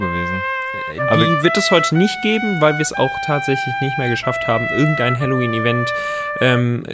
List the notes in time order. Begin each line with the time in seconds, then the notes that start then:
0.00 C5
0.97 D5
1.43 E5
1.94 F#5
2.93 G5
4.22 E5
5.19 D5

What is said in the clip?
gewesen. Äh, Aber die wird es heute nicht geben, weil wir es auch tatsächlich nicht mehr geschafft haben, irgendein Halloween-Event ähm,